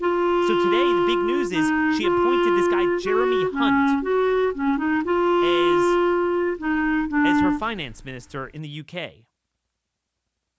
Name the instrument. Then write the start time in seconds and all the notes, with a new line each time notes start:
clarinet
0.00 F4
1.51 D#4
2.00 F4
3.02 F#4
3.51 C#4
4.02 F#4
4.54 C#4
4.77 D#4
5.04 F4
6.58 D#4
7.08 D4